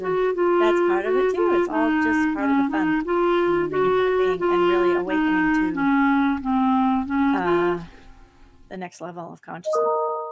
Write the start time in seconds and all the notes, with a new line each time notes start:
0.00 F#4
0.34 F4
1.01 F#4
1.33 F4
1.69 D#4
2.36 C#4
2.68 D#4
3.05 F4
3.69 F#4
4.37 F4
5.05 D#4
5.72 C#4
6.40 C4
7.05 C#4
7.42 F4